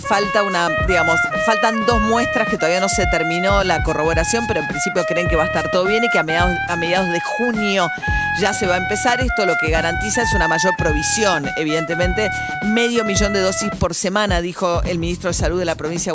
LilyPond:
\new Staff \with { instrumentName = "trumpet" } { \time 4/4 \tempo 4 = 139 cis''4. dis''8 f''4 dis''4 | cis''4 dis''4 f''2~ | f''8 fis''8 gis''2 f''8 dis''8~ | dis''4. f''4 g''4 gis''8~ |
gis''4. f''8 fis''8 gis''4 fis''8~ | fis''4. f''4 fis''4 a''8~ | a''4 gis''4. fis''8 e''8 fis''8~ | fis''2 e''2 | }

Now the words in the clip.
falta una, digamos, faltan dos muestras que todavía no se terminó la corroboración, pero en principio creen que va a estar todo bien y que a mediados, a mediados de junio ya se va a empezar. Esto lo que garantiza es una mayor provisión, evidentemente, medio millón de dosis por semana, dijo el ministro de Salud de la provincia de